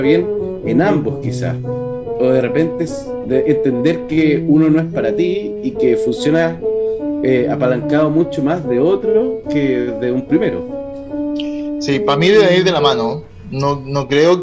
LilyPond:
\new Staff \with { instrumentName = "tuba" } { \time 4/4 \tempo 4 = 146 a8 gis8 fis8 e8 d8 cis8 b,4 | b4 ais4 b4 cis'8 b8 | a4 b4 e2 | gis2 a4 b4 |
a4 d'4 d4 d'4 | cis'4 b4 a4 d'4 | cis'4 b4 cis'4 d'4~ | d'4 gis4 e4 a4 | }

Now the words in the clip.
bien en ambos quizás. O de repente de entender que uno no es para ti y que funciona eh, apalancado mucho más de otro que de un primero. Sí, para mí debe ir de la mano. No, no creo